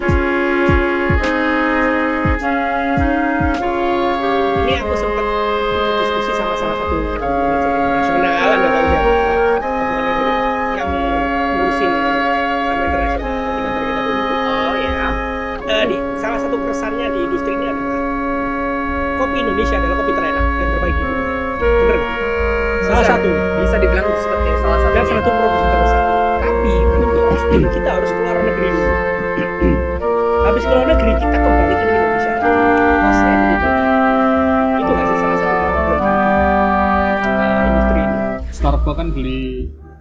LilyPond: <<
  \new Staff \with { instrumentName = "flute" } { \time 4/4 \tempo 4 = 50 cis''4 dis''4 f''2 | dis''2 f''4 g''4 | gis''4 f''2 gis''4~ | gis''4 f''2.~ |
f''2. dis''4~ | dis''4 f''4 cis''4 c''4~ | c''4 d''8 e''8 f''2 | e''4 d''2 e''4 | }
  \new Staff \with { instrumentName = "oboe" } { \time 4/4 gis'2. cis''4 | c''2 cis''2 | dis''4 cis''2 dis''4~ | dis''4 cis''2.~ |
cis''1 | c''2~ c''8 ais'8 a'4~ | a'4 ais'4 a'4 g'4~ | g'4 a'4 g'2 | }
  \new Staff \with { instrumentName = "clarinet" } { \time 4/4 f'4 dis'4 cis'8 dis'8 f'8 g'8 | gis'2. ais'4 | gis'1~ | gis'1~ |
gis'2 ais'2 | gis'8 g'8 f'2.~ | f'2. d'4 | c'4. b16 a16 b4 g4 | }
  \new Staff \with { instrumentName = "bassoon" } { \time 4/4 cis'4 c'4 cis'4 cis4 | gis2 cis'4 c'8 ais8 | c'4 cis'2 c'4~ | c'4 cis'2.~ |
cis'4. c'8 ais8 gis8 fis4 | gis4 a4 ais4 f4~ | f4 ais8 c'8 d'8 a8 ais8 g8 | c'4 f4 g4 c4 | }
>>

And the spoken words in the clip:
Ini aku sempat hmm, diskusi sama salah satu manajer internasional. Anda tahu siapa? Oh, bukan manajer ya. Yang ngurusin sama internasional di kantor kita dulu. Oh ya. Eh, di salah satu keresannya di industri ini adalah kopi Indonesia adalah kopi terenak dan terbaik di dunia. Bener nggak? Salah Bisa- satunya. Bisa dibilang seperti itu salah Dan satunya. salah satu produsen terbesar. Tapi untuk roasting kita harus keluar negeri dulu. Habis keluar negeri kita kembalikan ke Indonesia lagi. Kosnya jadi bengkak. Itu nggak sih salah satu problem di eh, industri ini? Starbucks kan beli